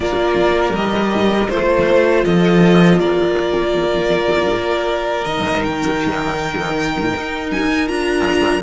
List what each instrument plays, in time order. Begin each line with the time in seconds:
0.00 cello A#3, viola F4, violin A#4 D5
0.72 cello G3, viola G4, violin D#5
1.49 cello A3, viola F4, violin C5
2.24 cello F3, violin A4 D#5
2.99 cello A#3, violin A#4 D5
5.24 cello D#3, viola D#4, violin D#5
5.62 violin G5
7.16 cello D#4
7.51 violin G#5
7.87 cello D4, viola F4, violin A#5